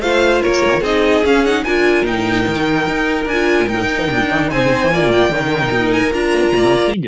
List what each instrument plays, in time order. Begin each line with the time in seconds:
0.00 cello A3, viola F4, violin C5 F5
0.42 cello A#3, violin A#4 C#5
0.80 cello C4, viola D#4, violin G#4 D#5
1.24 cello C#4, viola C#4, violin F5
1.45 viola D#4, violin F#5
1.63 cello D4, viola F4, violin A#4 G#5
2.04 cello D#4, viola D#4, violin G5
2.47 cello D#3
2.87 cello D#4
3.25 cello D4, violin G#5
3.32 viola F4
3.68 cello D#4, viola D#4, violin G5
4.10 cello D4
4.49 cello C4, violin C5 G#5
4.91 cello A#3, viola F4, violin D5
5.11 violin G5
5.29 cello D#3, viola D#4, violin A#4
5.70 cello D#4
5.92 violin G#5
6.12 cello D4, viola F4, violin A#5
6.54 cello A#3, violin D5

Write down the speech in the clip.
excellente. Euh, Et, et le fait de ne pas avoir de fin et de pas avoir de. Tu sais, t'as une intrigue.